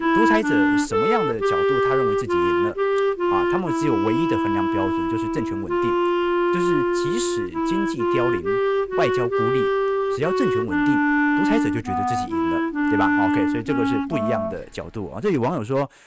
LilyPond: \new Staff \with { instrumentName = "clarinet" } { \time 4/4 \tempo 4 = 132 e'4 d'4 a'4 g'4~ | g'4 f'4 g'4 f'4 | e'1~ | e'8 f'2.~ f'8~ |
f'8 e'4 f'4 g'4 fis'8~ | fis'8 g'2 fis'4 d'8~ | d'2 b4 e'4 | d'2 cis'4 a4 | }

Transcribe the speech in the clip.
独裁者什么样的角度，他认为自己赢了啊？他们只有唯一的衡量标准，就是政权稳定，就是即使经济凋零、外交孤立。只要政权稳定，独裁者就觉得自己赢了，对吧？OK，所以这个是不一样的角度啊。这有网友说，